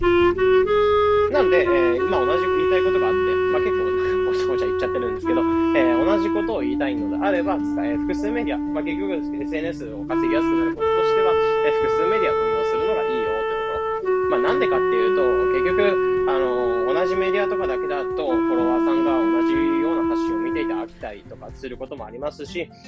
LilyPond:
\new Staff \with { instrumentName = "clarinet" } { \time 4/4 \tempo 4 = 92 f'8 fis'8 gis'4 fis'8 f'8 fis'4~ | fis'1 | e'2 d'2~ | d'2.~ d'8 e'8~ |
e'8 a'2.~ a'8~ | a'4. fis'2~ fis'8~ | fis'1 | e'1 | }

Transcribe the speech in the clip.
なので、えー、今同じ言いたいことがあって、まあ、結構なんかごちゃごちゃ言っちゃってるんですけど、えー、同じことを言いたいのであれば、えー、複数メディア、まあ、結局 SNS を稼ぎやすくなることとしては、えー、複数メディアを運用するのがいいよってところ。まあ、なんでかっていうと、結局、あの、同じメディアとかだけだと、フォロワーさんが同じような発信を見ていて飽きたりとかすることもありますし、